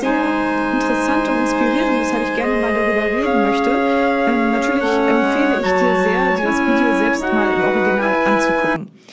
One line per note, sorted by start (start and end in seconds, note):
0.00 3.18 G#3
0.00 2.41 D#4
0.00 3.20 C5
0.00 2.42 G#5
2.41 4.81 G#4
2.41 3.22 D#5
3.18 4.78 C#4
3.18 7.58 C#5
3.24 4.80 F5
4.80 5.20 A3
4.80 5.59 C#4
4.80 5.60 F#5
5.21 5.61 G#3
5.59 6.41 F#3
5.59 6.39 F#4
5.59 6.37 A5
6.37 7.18 C#4
6.37 7.22 E4
6.37 7.17 G#5
7.18 7.98 D#4
7.18 7.98 F#4
7.18 8.01 F#5
7.58 8.76 B4
7.98 8.58 E4
7.98 8.76 E4
7.98 8.76 G#5
8.58 8.76 D#4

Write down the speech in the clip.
sehr interessant und inspirierend, weshalb ich gerne mal darüber reden möchte. Ähm, natürlich empfehle ich dir sehr, dir das Video selbst mal im Original anzugucken.